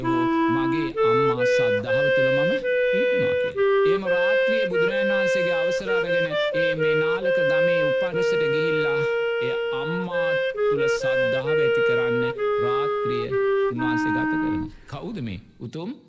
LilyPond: \new Staff \with { instrumentName = "clarinet" } { \time 4/4 \tempo 4 = 131 e'2 a'4 b'4 | c''4.~ c''16 b'2 g'16~ | g'8. c''4. ais'8 c''4~ c''16~ | c''8. ais'8 c''8 d''8 c''8 ais'4 c''16~ |
c''4.~ c''16 ais'2~ ais'16~ | ais'2 c''4 gis'8 ais'8 | c''4 ais'2 gis'4~ | gis'4 g'4 dis'2 | }